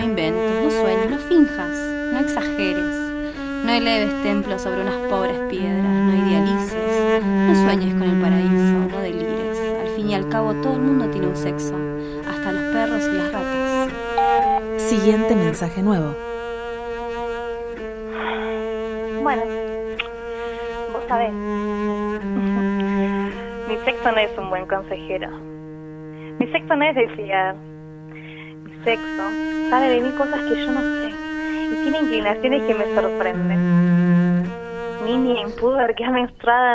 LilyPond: \new Staff \with { instrumentName = "cello" } { \time 4/4 \tempo 4 = 54 a4 d'2 cis'4 | b4 g4 a8 g8 fis4 | a4 d2 d'4 | c'8 ais8 a4 ais2 |
a2 ais4 gis4 | g4 ais4 dis2~ | dis2 dis'4 d'4 | dis'4 a4 f4 ais4 | }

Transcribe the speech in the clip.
inventes, no sueñes, no finjas, no exageres. No eleves templos sobre unas pobres piedras, no idealices, no sueñes con el paraíso, no delires. Al fin y al cabo todo el mundo tiene un sexo, hasta los perros y las ratas. Siguiente mensaje nuevo. Bueno, vos sabés. Mi sexo no es un buen consejero. Mi sexo no es de fiar. Mi sexo sabe de mí cosas que yo no sé y tiene inclinaciones que me sorprenden. niña impúber que ha menstruado